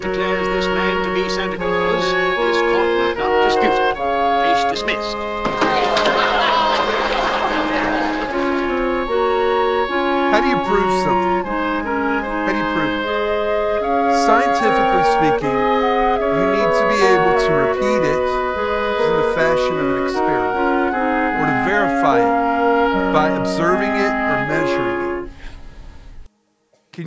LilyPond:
<<
  \new Staff \with { instrumentName = "flute" } { \time 4/4 \tempo 4 = 76 cis''2 gis''2 | fis''4 f''4 dis''2~ | dis''4 gis''2~ gis''8 ais''8~ | ais''8 gis''4 ais''4 gis''4.~ |
gis''8 dis''4 f''4 g''4 gis''8 | fis''8 e''4 fis''8 e''8 dis''4.~ | dis''4. fis''2 f''8~ | f''4 dis''2 cis''4 | }
  \new Staff \with { instrumentName = "oboe" } { \time 4/4 ais'2 cis''4. c''8 | ais'8 c''8 cis''4 c''2~ | c''2~ c''8 cis''4.~ | cis''2~ cis''8 c''8 ais'8 c''8~ |
c''4. cis''2 dis''8~ | dis''8 cis''2 b'4.~ | b'4. ais'4 gis'4. | ais'2 gis'2 | }
  \new Staff \with { instrumentName = "clarinet" } { \time 4/4 fis'2 gis'8 fis'8 f'4 | fis'4 gis'2.~ | gis'4. dis'4 f'4 fis'8~ | fis'8 f'4 fis'8 f'8 dis'8 cis'8 dis'8~ |
dis'8 gis'2 ais'4 gis'8~ | gis'4. fis'2 gis'8~ | gis'8 fis'4. f'8 dis'8 c'8 cis'8~ | cis'2 c'4 f'4 | }
  \new Staff \with { instrumentName = "bassoon" } { \time 4/4 fis2 f4 ais4 | dis4 cis4 gis2~ | gis2~ gis8 cis'8 c'8 ais8~ | ais8 cis'4 fis4 gis4.~ |
gis4. cis'4 c'8 ais8 c'8~ | c'8 cis'8 b8 ais4 b4 gis8 | ais8 b8 cis'8 dis'8 cis'8 c'8 gis8 cis'8 | ais4 fis4 gis4 cis4 | }
>>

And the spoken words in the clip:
declares this man to be Santa Claus, this court will not dispute it. Case dismissed. How do you prove something? How do you prove it? Scientifically speaking, you need to be able to repeat it in the fashion of an experiment or to verify it by observing it or measuring it. Can